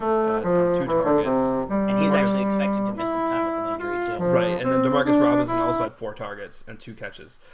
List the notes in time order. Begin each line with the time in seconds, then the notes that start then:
0.00 A3
0.43 F3
0.86 E3
1.04 D3
1.23 C3
1.69 G3
2.96 E4
3.79 F4
4.18 F3
4.63 C4
5.04 D4
5.46 E4